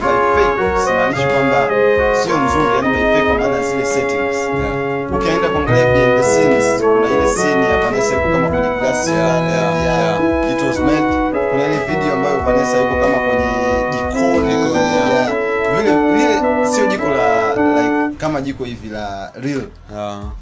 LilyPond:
<<
  \new Staff \with { instrumentName = "trumpet" } { \time 4/4 \tempo 4 = 106 cis''4. dis''8 f''4 dis''4 | cis''4 dis''4 f''2~ | f''4 cis''4 dis''4 e''4 | cis''4 dis''4 e''4 fis''4 |
gis''2. fis''4 | e''2 dis''2~ | dis''4 e''8 fis''8 g''4 e''4 | fis''4 e''8 d''8 e''4 fis''4 | }
  \new Staff \with { instrumentName = "horn" } { \time 4/4 gis'4 ais'8 c''8 cis''4 c''4 | ais'4 gis'2.~ | gis'4 a'4 fis'4 e'4~ | e'4 a'4 b'2~ |
b'1~ | b'4 ais'4 b'2~ | b'4 a'4 b'4 a'4~ | a'4 b'4 a'2 | }
  \new Staff \with { instrumentName = "trombone" } { \time 4/4 f'4 fis'4 gis'4. fis'8 | f'4 dis'4 cis'2~ | cis'2 b2 | a8 b8 fis'4 e'4. dis'8 |
e'2. fis'4 | gis'4 fis'2.~ | fis'4 e'4 d'4 e'4 | d'2 e'4 d'4 | }
  \new Staff \with { instrumentName = "tuba" } { \time 4/4 cis'4 fis4 cis4 gis4 | ais4 c'4 cis'2 | cis4 fis4 b,4 gis4 | a8 gis8 fis4 gis8 e8 b4 |
e2 e'4 dis'4 | cis'4 fis4 b2~ | b4 c'4 b4 cis'4 | d'4 b4 cis'4 d'4 | }
>>